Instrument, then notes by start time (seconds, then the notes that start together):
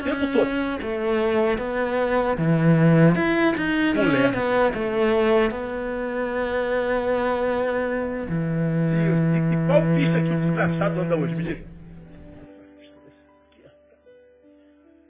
cello
0.00 C#4
0.81 A3
1.58 B3
2.37 E3
3.15 E4
3.57 D#4
3.95 C#4
4.33 B3
4.74 A3
5.50 B3
8.29 E3